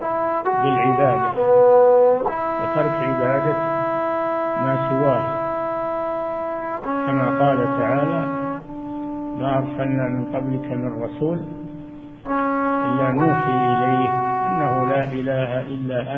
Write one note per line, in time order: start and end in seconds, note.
0.00 0.45 E4
0.45 1.33 F#4
1.33 2.24 B3
2.28 6.82 E4
6.83 8.61 C#4
8.61 12.24 D4
12.24 13.15 C#4
13.19 15.01 F#4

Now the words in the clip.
بالعبادة وترك عبادة ما سواه. كما قال تعالى ما أرسلنا من قبلك من رسول إلا نوحي إليه أنه لا إله إلا